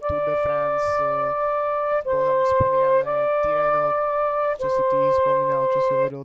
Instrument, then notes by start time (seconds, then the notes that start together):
saxophone
0.00 D5
2.04 C5
3.04 D5
4.58 C5